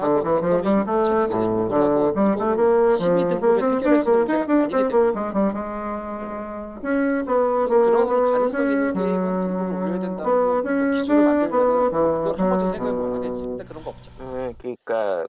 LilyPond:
\new Staff \with { instrumentName = "bassoon" } { \time 4/4 \tempo 4 = 141 d8 e8 f8 g8 a4 a,4 | d4 g8 a8 ais4 f4 | ais8 c'8 d'8 ais8 dis'8 d'8 c'8 ais8 | gis8 g8 gis2. |
cis'4 b4 ais4 b4 | cis'4 fis2. | b4 cis'4 d'4 b4 | e4 fis4 b,2 | }